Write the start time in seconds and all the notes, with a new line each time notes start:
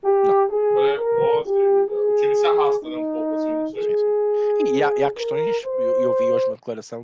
0.03 G4
0.49 G#4
0.97 A#4
1.45 G4
1.87 G#4
2.82 D#4
3.73 G#4
5.16 A#4
5.62 C5